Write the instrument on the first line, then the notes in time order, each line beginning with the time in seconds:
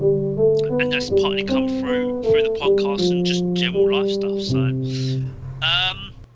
tuba
0.00 G3
0.36 A3
0.69 B3
1.10 G3
1.48 C4
1.85 B3
2.23 A3
2.63 G3
2.97 F3
3.73 G3
4.48 C3